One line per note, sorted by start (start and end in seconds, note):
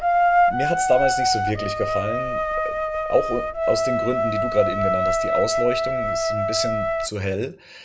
0.00 0.50 F5
0.50 1.52 F#5
1.54 3.53 D#5
3.53 7.09 E5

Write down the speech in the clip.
Mir hat es damals nicht so wirklich gefallen. Auch aus den Gründen, die du gerade eben genannt hast. Die Ausleuchtung ist ein bisschen zu hell.